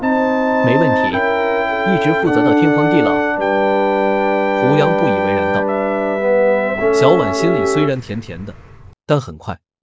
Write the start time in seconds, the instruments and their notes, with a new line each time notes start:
0.00 tuba C4, trombone D#4, horn C5, trumpet A5
1.10 tuba C#4, trombone E4, horn A#4, trumpet G5
1.69 horn A4
2.25 trombone D4, tuba D4, trumpet F#5
3.36 tuba G3, horn B4, trumpet G5
5.67 trumpet E5
6.20 trombone B3
6.79 tuba A3, trombone C#4, horn A4
7.35 horn G4